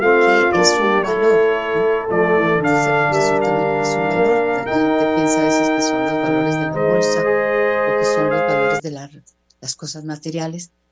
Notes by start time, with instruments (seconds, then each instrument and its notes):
0.00 tuba A3, trombone C4, horn F4, trumpet F5
0.52 tuba A#3, trombone D4, trumpet D5
0.79 horn G4
1.03 tuba A3, trombone E4, horn A4, trumpet C#5
2.09 tuba F3, trombone A3, trumpet D5
2.35 tuba E3
2.59 tuba D3, trombone D4, trumpet F5
3.09 tuba G3, horn A#4, trumpet E5
3.41 trumpet F5
4.15 tuba A#3
4.65 trombone D#4, trumpet G5
4.71 tuba D#4
6.24 tuba D#3
6.72 tuba G#3, horn C5, trumpet D#5
7.24 trombone G#4
8.30 trumpet F5